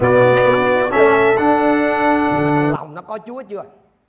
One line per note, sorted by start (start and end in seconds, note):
0.00 0.45 B2
0.00 0.89 B3
0.00 0.90 F#4
0.00 0.91 D5
0.45 0.91 B3
0.89 1.38 A3
0.89 1.35 C#4
0.89 2.74 A4
0.89 1.37 E5
1.37 2.75 D4
1.37 2.30 D4
1.37 2.75 F#5
2.31 2.76 D3